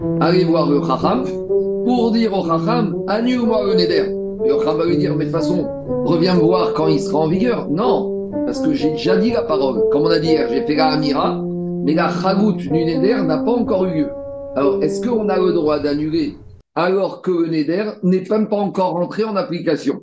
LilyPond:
\new Staff \with { instrumentName = "tuba" } { \time 4/4 \tempo 4 = 123 e2 fis4 g4 | fis4 e4 fis4 b8 a8 | g4 a4 d4 d'8 cis'8 | b4 a4 g4 fis4 |
g4 d'8 c'8 ais8 a8 ais8 g8 | a4 ais4 c'4 f4~ | f2 ais8 c'4. | cis'2 g4 gis4 | }